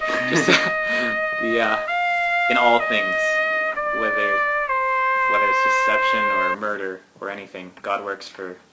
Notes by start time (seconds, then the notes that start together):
0.00 D#5
1.87 F5
2.79 D#5
3.75 D5
4.68 C5